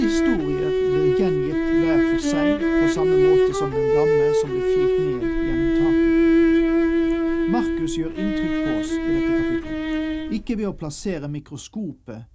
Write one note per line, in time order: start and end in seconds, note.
0.00 0.37 E4
0.40 1.50 F#4
1.50 2.22 E4
2.22 2.59 D4
2.59 2.95 E4
2.95 3.51 F#4
3.52 3.70 G4
3.71 4.45 A4
4.47 5.20 F#4
5.20 8.14 E4
8.14 8.88 D#4
8.88 9.62 E4
9.63 10.37 D#4